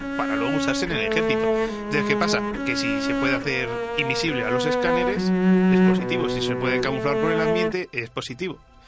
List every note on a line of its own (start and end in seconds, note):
0.00 0.86 C#4
0.88 1.68 A3
1.68 2.54 G#3
2.56 3.41 C#4
3.41 4.27 A#3
4.29 5.14 B3
5.15 5.98 F#3
5.98 6.84 B2
6.86 7.71 A3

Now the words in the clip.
para luego usarse en el ejército. Entonces, ¿qué pasa? Que si se puede hacer invisible a los escáneres, es positivo. Si se puede camuflar por el ambiente, es positivo.